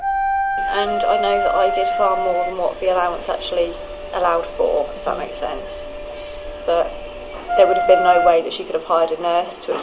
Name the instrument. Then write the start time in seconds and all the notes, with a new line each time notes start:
flute
0.00 G5
0.85 F5
2.54 D5
7.46 F5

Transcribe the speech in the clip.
And I know that I did far more than what the allowance actually allowed for, if that makes sense. But there would have been no way that she could have hired a nurse to have